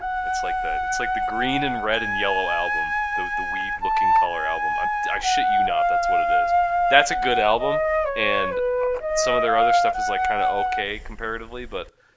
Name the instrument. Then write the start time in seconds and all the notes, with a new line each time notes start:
flute
0.00 F#5
1.89 G#5
3.81 A5
4.26 G#5
5.21 F#5
5.68 F5
7.07 F#5
7.57 D#5
8.05 C#5
8.51 B4
9.00 D#5
9.45 F5
9.92 F#5